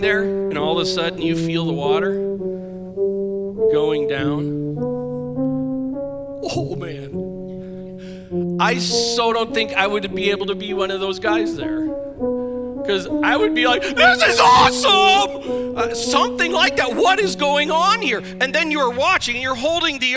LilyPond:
\new Staff \with { instrumentName = "tuba" } { \time 4/4 \tempo 4 = 101 g4 fis4 e4 g4 | fis4 g4 a4 d4 | b4 c'4 cis'4 cis4 | fis2 f4 ais4 |
cis'4 fis4 fis'4 e'8 dis'8 | cis'8 b4 cis'8 d'8 dis'8 cis'8 b8 | ais8 b8 gis8 cis'8 b8 ais8 b4 | cis'4 fis2. | }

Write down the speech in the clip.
there and all of a sudden you feel the water? Going down. Oh man. I so don't think I would be able to be one of those guys there. Because I would be like, this is awesome! Uh, something like that. What is going on here? And then you're watching, you're holding the